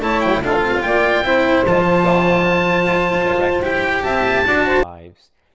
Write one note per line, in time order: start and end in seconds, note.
0.00 0.41 A3
0.00 0.43 E4
0.00 0.40 C#5
0.00 0.20 A5
0.20 0.41 G5
0.40 0.60 D4
0.40 1.24 F4
0.40 0.82 A4
0.40 0.82 F5
0.60 0.81 C4
0.82 1.21 A#3
0.82 1.25 D5
0.82 1.64 G5
1.21 1.63 C4
1.21 1.66 E4
1.21 4.03 C5
1.66 3.20 F3
1.66 3.62 F4
1.66 3.62 A5
3.20 3.61 F4
3.61 4.03 E4
3.61 4.44 G4
3.61 4.02 G5
4.02 4.44 C4
4.02 4.44 E5
4.02 4.83 A5
4.45 4.83 D4
4.45 4.83 F#4
4.45 4.66 D5
4.66 4.83 C5